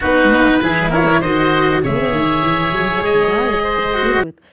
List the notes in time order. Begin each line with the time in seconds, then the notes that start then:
0.00 B3 D#4 F#4 B4
0.60 E3 E4 G#4
0.90 A#4 C#5
1.20 D#3 F#4 C5 D#5
1.82 C#3 G#4 C#5 E5
2.11 D#3
2.42 E3
2.71 F#3
3.01 G#3 D#5
3.63 C5
3.94 F#4